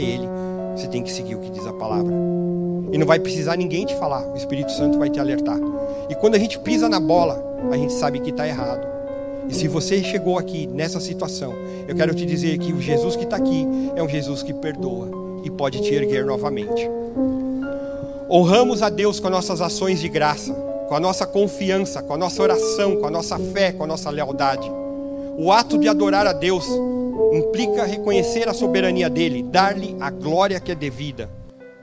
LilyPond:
\new Staff \with { instrumentName = "tuba" } { \time 4/4 \tempo 4 = 63 fis2 f4 fis4 | cis'4 d'4 cis'4 dis'8 cis'8 | b4 cis'4 fis2~ | fis8 f4 ais8 c'8 cis'4 fis8~ |
fis8 gis4 ais8 c'8 cis'4 gis8~ | gis4. cis'2 a8 | gis8 fis4 cis'4. d'8 cis'8 | b8 a8 gis8 ais8 b4 fis4 | }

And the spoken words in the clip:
Ele, você tem que seguir o que diz a palavra. E não vai precisar ninguém te falar, o Espírito Santo vai te alertar. E quando a gente pisa na bola, a gente sabe que está errado. E se você chegou aqui nessa situação, eu quero te dizer que o Jesus que está aqui é um Jesus que perdoa e pode te erguer novamente. Honramos a Deus com nossas ações de graça, com a nossa confiança, com a nossa oração, com a nossa fé, com a nossa lealdade. O ato de adorar a Deus implica reconhecer a soberania dele, dar-lhe a glória que é devida.